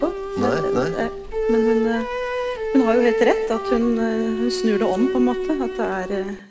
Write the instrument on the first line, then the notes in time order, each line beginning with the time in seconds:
viola
0.00 G4
1.31 A4
1.92 B4
2.56 A4
3.52 G4
3.80 F#4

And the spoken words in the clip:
på. Nei, nei. Men hun, hun har jo helt rett. At hun, hun, snur det om, på en måte. At det er